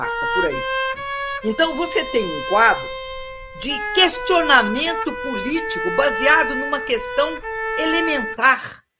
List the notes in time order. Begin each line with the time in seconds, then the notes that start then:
0.02 A#4
0.49 C5
0.95 C#5
1.41 C5
3.68 G#4
4.12 B4
4.85 A4
5.06 B4
5.54 A4
6.92 B4
7.42 A4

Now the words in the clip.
por aí. Então, você tem um quadro de questionamento político baseado numa questão elementar.